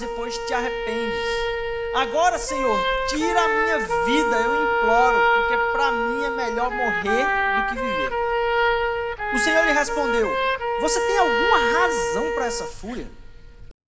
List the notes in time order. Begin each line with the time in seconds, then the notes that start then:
0.00 A#4
2.46 C5
3.20 A4
3.88 A#4
6.69 G#4
7.05 G4
7.75 C5
8.10 A#4
9.18 G#4
9.87 A#4
10.22 C5
10.59 A#4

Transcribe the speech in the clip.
depois te arrependes. Agora, Senhor, tira a minha vida, eu imploro, porque para mim é melhor morrer do que viver. O Senhor lhe respondeu: Você tem alguma razão para essa fúria?